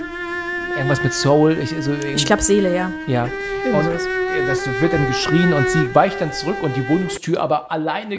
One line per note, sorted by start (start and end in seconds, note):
0.00 1.28 F4
1.28 3.24 D#4
3.27 3.92 G4
3.94 4.58 F#4
4.58 5.22 G4
5.22 5.85 F#4
5.85 7.16 G4